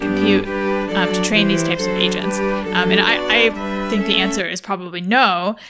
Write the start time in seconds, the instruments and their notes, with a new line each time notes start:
0.00 cello G2, viola B3, violin D4 G4
0.43 cello G3, viola D4, violin G4 B4
0.87 cello F#3, violin A4 D5
1.32 cello E3, viola E4, violin G4 C5
1.77 cello F#3, viola D4, violin A4
2.20 cello G3, violin G4 B4
2.64 cello F#3, violin A4
2.88 violin G4
3.06 cello B3, violin F#4 D5
3.52 cello G3, violin B4 E5
3.97 cello A3, viola C#4, violin A4